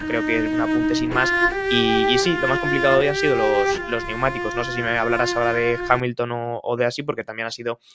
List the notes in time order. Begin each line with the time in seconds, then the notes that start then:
0.00 D#4
1.15 F4
1.51 G4
2.25 F4
3.01 G4
3.76 F4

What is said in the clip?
creo que es un apunte sin más. Y, sí, lo más complicado hoy han sido los, los neumáticos. No sé si me hablarás ahora de Hamilton o, de así, porque también ha sido